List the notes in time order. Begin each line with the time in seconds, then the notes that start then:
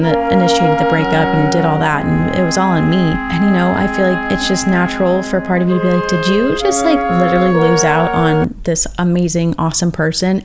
0.00 A#3 C#4 A#4 F5
0.95 F#3 F#5
1.91 G#3 C4 G#4 D#5
5.67 G#4 C5
6.58 C#4 C#5 F5
7.06 C4
7.52 A#3 A#4 F#5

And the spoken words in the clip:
that initiated the breakup and did all that and it was all on me. And you know, I feel like it's just natural for part of you to be like, did you just like literally lose out on this amazing, awesome person?